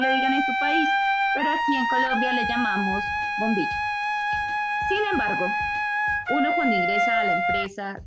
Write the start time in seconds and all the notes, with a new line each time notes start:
0.00 G5
1.38 A#5
2.09 G#5
6.26 F5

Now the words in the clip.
le digan en tu país, pero aquí en Colombia le llamamos bombillo. Sin embargo, uno cuando ingresa a la empresa,